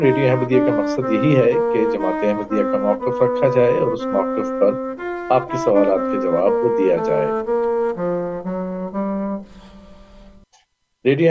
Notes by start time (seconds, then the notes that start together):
0.00 D#4
0.50 D4
1.00 C4
1.50 A#3
1.97 D#4
2.49 C4
2.99 B3
3.98 C4
4.97 F4
5.48 E4
5.72 D4
5.94 C4
6.44 A#3
6.95 A3
7.45 A#3
7.95 F3
8.43 F#3
8.91 G3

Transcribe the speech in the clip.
ریڈیو احمدیہ کا مقصد یہی ہے کہ جماعت احمدیہ کا موقف رکھا جائے اور اس موقف پر آپ کے سوالات کے جواب دیا جائے۔ ریڈیو